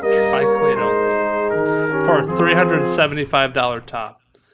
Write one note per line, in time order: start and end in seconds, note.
0.00 0.77 G3
0.00 0.75 A#3
0.00 1.14 A#4
0.00 0.39 D#5
0.40 0.75 C#5
0.75 1.53 G#3
0.75 1.88 D#4
0.75 1.50 C5
1.15 1.90 G#4
1.50 2.26 D#3
1.50 2.25 A#4
1.90 2.27 C#4
1.90 2.28 G4
2.26 3.01 F3
2.26 3.02 C4
2.26 3.03 F4
2.26 3.02 G#4